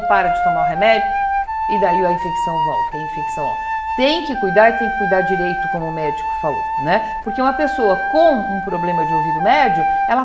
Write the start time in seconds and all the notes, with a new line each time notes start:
0.00 F5
0.73 G5
1.46 A5
2.17 A#5
2.90 A5
4.33 G5
5.79 A5
7.24 G5
8.68 A5
9.38 G5